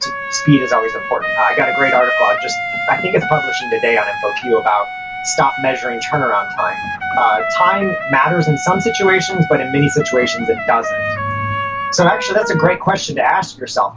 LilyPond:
\new Staff \with { instrumentName = "trumpet" } { \time 4/4 \tempo 4 = 150 cis''2. dis''4 | f''4 dis''4 f''2 | fis''4 gis''2 fis''4~ | fis''1~ |
fis''8 gis''4 fis''4 e''4 dis''8 | e''8 fis''2.~ fis''8~ | fis''4 e''4 fis''8 e''8 dis''4 | cis''2 b'4 ais'4 | }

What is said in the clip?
To, speed is always important. Uh, I got a great article. I just I think it's publishing today on InfoQ about stop measuring turnaround time. Uh, time matters in some situations, but in many situations it doesn't. So actually, that's a great question to ask yourself.